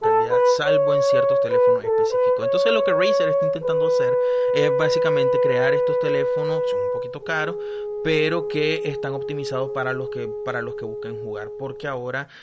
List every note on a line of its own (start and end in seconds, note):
0.01 0.29 A4
0.29 0.59 B4
0.62 1.49 C#5
1.49 1.79 B4
1.83 2.10 A4
2.10 2.39 B4
2.39 3.59 C#5
3.61 7.19 B4
7.19 11.99 G#4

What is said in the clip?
calidad, salvo en ciertos teléfonos específicos. Entonces lo que Razer está intentando hacer es básicamente crear estos teléfonos, son un poquito caros, pero que están optimizados para los que para los que buscan jugar. Porque ahora